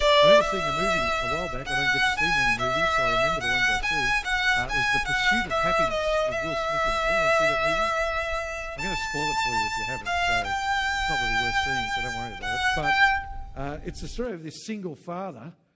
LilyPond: \new Staff \with { instrumentName = "violin" } { \time 4/4 \tempo 4 = 145 d''4 e''2. | fis''4~ fis''16 gis''4 e''4.~ e''16~ | e''16 fis''4 gis''4 fis''4 gis''8.~ | gis''16 fis''4 e''4 dis''4 e''8.~ |
e''1~ | e''4~ e''16 a''2~ a''8.~ | a''16 f''4 g''2~ g''8.~ | g''2 fis''4 g''4 | }